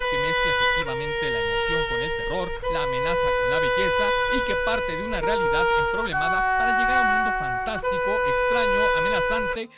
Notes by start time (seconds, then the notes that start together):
0.00 B4
0.85 A#4
2.62 B4
5.21 A#4
6.11 F#4
7.82 B4